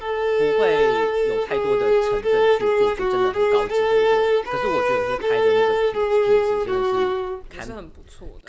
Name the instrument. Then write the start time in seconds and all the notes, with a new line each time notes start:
violin
0.00 A4
1.48 G#4
2.23 A4
2.60 G#4
2.98 F#4
3.34 G#4
3.69 A4
4.45 B4
5.21 A4
5.94 G#4
6.67 F#4